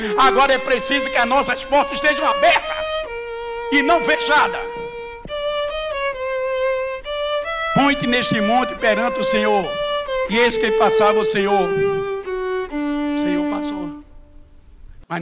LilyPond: \new Staff \with { instrumentName = "violin" } { \time 4/4 \tempo 4 = 137 gis'8 g'8 c''2. | cis''2 dis''4 ais'4~ | ais'1 | d''4 dis''8 cis''8 c''2 |
d''4 e''4 d''2 | c''2 d''4 c''8 ais'8 | a'2 g'2 | fis'4 d'2. | }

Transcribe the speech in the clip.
Agora é preciso que as nossas portas estejam abertas e não fechadas. Põe-te neste monte perante o Senhor. E eis que passava o Senhor o Senhor passou. Mas